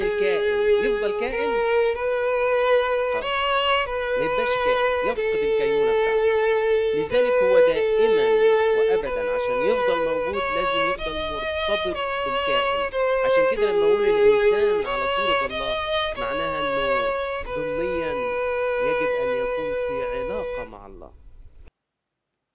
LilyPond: \new Staff \with { instrumentName = "violin" } { \time 4/4 \tempo 4 = 93 gis'2 ais'4 b'4~ | b'4 cis''4 b'2 | a'2. b'4 | a'2 b'2 |
cis''4 dis''4. cis''4. | c''4 gis'2 cis''4 | dis''4 cis''2 b'4~ | b'1 | }